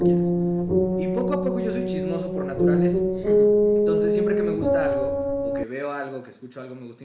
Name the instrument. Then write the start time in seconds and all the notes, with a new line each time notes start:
tuba
0.00 F3
0.69 F#3
2.58 F3
2.92 F#3
3.23 G#3
4.61 C#4